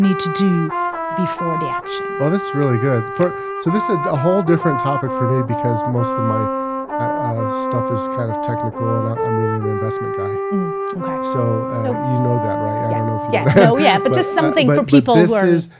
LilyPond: \new Staff \with { instrumentName = "trombone" } { \time 4/4 \tempo 4 = 131 g'4. f'8 e'4 f'4 | g'1 | f'4 e'8. g'16 f'4 c'4 | d'4 c'2 d'4 |
c'2 d'4 c'4 | a'4 g'2. | c'2 d'2~ | d'2 g'2 | }